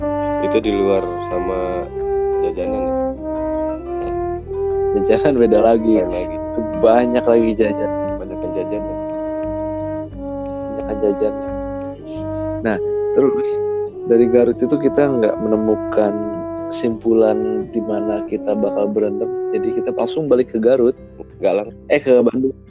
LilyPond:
\new Staff \with { instrumentName = "horn" } { \time 4/4 \tempo 4 = 95 d'4 f'2 g'4 | c'4 dis'4 f'4 g'4~ | g'8 f'8 dis'2. | d'4 dis'2. |
cis'2. dis'4 | gis'2 fis'4 e'4~ | e'2. fis'4 | e'4 cis'4 fis'2 | }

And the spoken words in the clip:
itu di luar sama jajanan ya? Jajanan beda lagi. Lain lagi. Itu banyak lagi jajan. Bajakan jajannya banyak kan jajannya nah terus dari Garut itu kita nggak menemukan kesimpulan di mana kita bakal berantem jadi kita langsung balik ke Garut. Nggak lang- eh ke Bandung.